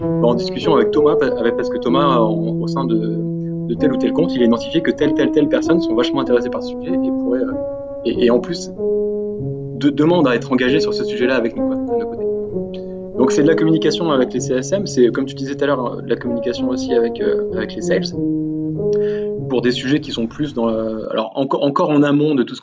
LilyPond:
\new Staff \with { instrumentName = "tuba" } { \time 4/4 \tempo 4 = 96 e8 fis8 gis8 a8 b4 e4~ | e2 c'4 cis'4 | dis'4 e'4 b4 c'4 | cis'4 fis4 gis4 cis4~ |
cis4 gis4 cis'8 c'8 ais8 gis8 | fis4 gis2 cis4~ | cis2 cis'8 c'8 ais8 gis8 | fis8 f8 dis4 gis4 cis4 | }